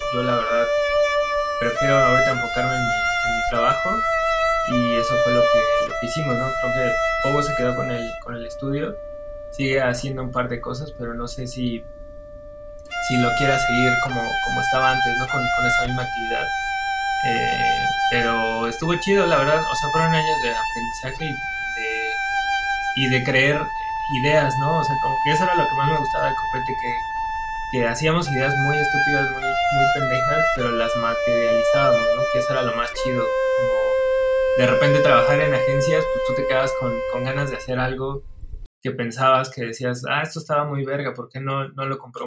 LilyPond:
\new Staff \with { instrumentName = "violin" } { \time 4/4 \tempo 4 = 51 d''4. e''8 f''4 e''4 | d''4 e''2 d''4~ | d''2. f''4 | g''4 f''8 g''2~ g''8 |
a''2 g''2 | a''1 | g''4 f''8 e''8 d''2 | c''1 | }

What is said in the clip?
Yo la verdad prefiero ahorita enfocarme en mi, en mi trabajo y eso fue lo que, lo que hicimos, ¿no? Creo que Pogo se quedó con el, con el estudio, sigue haciendo un par de cosas, pero no sé si, si lo quiera seguir como, como estaba antes, ¿no? Con, con esa misma actividad. Eh, pero estuvo chido, la verdad. O sea, fueron años de aprendizaje y de, y de creer ideas, ¿no? O sea, como que eso era lo que más me gustaba de Copete, que, que hacíamos ideas muy estúpidas, muy, muy pendejas, pero las materializábamos, ¿no? Que eso era lo más chido. Como de repente trabajar en agencias, pues tú te quedas con, con ganas de hacer algo que pensabas, que decías, ah, esto estaba muy verga, ¿por qué no, no lo compró